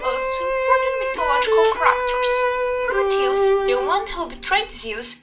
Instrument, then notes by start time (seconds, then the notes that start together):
violin
0.00 C5
1.17 B4
1.45 A4
1.75 B4
2.92 G4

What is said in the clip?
us two important mythological characters. Prometheus, the one who betrayed Zeus